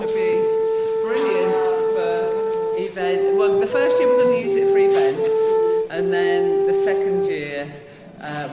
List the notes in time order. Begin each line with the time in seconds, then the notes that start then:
0.00 A4
2.97 G4
3.69 B4
4.42 G4
5.14 A4
5.94 G4